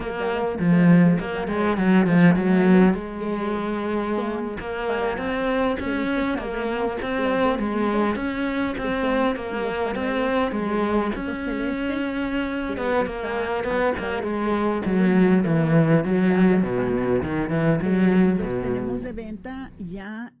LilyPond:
\new Staff \with { instrumentName = "cello" } { \time 4/4 \tempo 4 = 101 ais4 f4 ais8 gis8 fis8 f8 | fis4 gis2~ gis8. ais16~ | ais8. c'4 cis'4 ais4 c'16~ | c'8. gis4 cis'4 c'4 ais16~ |
ais8. c'4 gis4 cis'4~ cis'16~ | cis'4. b8 ais4 b8 ais8 | gis4 fis4 e4 fis4 | b,4 dis8 e8 fis4 b,4 | }